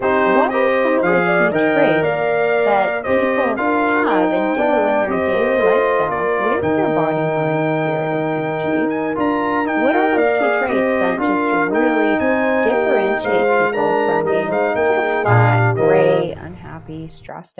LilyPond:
<<
  \new Staff \with { instrumentName = "trumpet" } { \time 4/4 \tempo 4 = 118 c''4 dis''4 f''4 g''4 | f''2 dis''4 f''4 | g''2 dis''2 | d''4 g''2.~ |
g''4. gis''8 ais''4 g''4 | f''4 dis''4 f''4 g''4 | gis''4 g''4 f''4 ais''4 | dis''8 f''8 g''4 f''4 dis''4 | }
  \new Staff \with { instrumentName = "horn" } { \time 4/4 g'4 c''4. d''8 dis''4 | d''2 c''4 ais'4~ | ais'8 c''8 d''4 c''2 | ais'1~ |
ais'2.~ ais'8 dis''8 | d''4 c''4 ais'2 | c''4 g'4 c''4 ais'4~ | ais'8 c''8 ais'8 gis'4 g'4. | }
  \new Staff \with { instrumentName = "trombone" } { \time 4/4 dis'4 g'4 gis'4 ais'4~ | ais'2 g'4 f'4 | dis'4 d'4 g'4 f'4~ | f'4 dis'2.~ |
dis'2 f'4 dis'8 ais'8~ | ais'8 gis'8 g'4 f'4 dis'4~ | dis'2~ dis'8 f'8 d'4 | dis'2 d'4 ais4 | }
  \new Staff \with { instrumentName = "tuba" } { \time 4/4 c'2 f4 dis4 | ais2 c'4 d'4 | dis'4 b4 c'8 ais8 a4 | ais4 dis2.~ |
dis4 dis'4 d'4 dis'4 | ais4 c'4 d'4 dis'4 | c'4 ais4 gis2 | g8 gis8 ais4 ais,4 dis4 | }
>>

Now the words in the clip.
What are some of the key traits that people have and do in their daily lifestyle with their body, mind, spirit, and energy? What are those key traits that just really differentiate people from being sort of flat, gray, unhappy, stressed